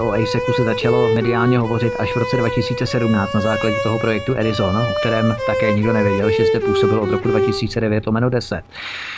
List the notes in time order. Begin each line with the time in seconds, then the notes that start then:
0.00 B4
0.81 A4
1.20 F#4
1.64 B4
2.85 C#5
4.41 D5
5.37 C5
5.82 B4
6.21 A4
6.60 G4
7.02 F#4
7.24 G4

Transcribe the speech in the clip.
o ASECu se začalo mediálně hovořit až v roce 2017 na základě toho projektu Edison, o kterém také nikdo nevěděl, že jste působil od roku 2009 10.